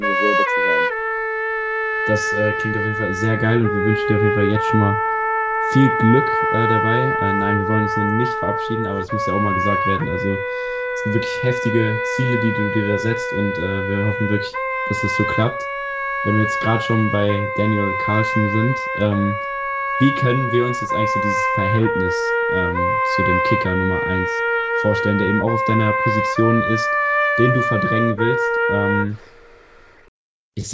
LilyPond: \new Staff \with { instrumentName = "trumpet" } { \time 4/4 \tempo 4 = 66 cis''8 b'8 a'2. | gis'4 a'2.~ | a'2 cis''4 b'4~ | b'1 |
c''4 cis''2 c''4~ | c''4 cis''2 c''4 | ais'4 c''4 ais'2 | c''4 d''2 ais'4 | }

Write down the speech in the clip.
mir selber zu sein. Das äh, klingt auf jeden Fall sehr geil und wir wünschen dir auf jeden Fall jetzt schon mal viel Glück äh, dabei. Äh, nein, wir wollen uns noch nicht verabschieden, aber das muss ja auch mal gesagt werden. Also es sind wirklich heftige Ziele, die du dir da setzt und äh, wir hoffen wirklich, dass das so klappt. Wenn wir jetzt gerade schon bei Daniel Carlson sind, ähm, wie können wir uns jetzt eigentlich so dieses Verhältnis ähm, zu dem Kicker Nummer 1 vorstellen, der eben auch auf deiner Position ist, den du verdrängen willst? Ähm, ist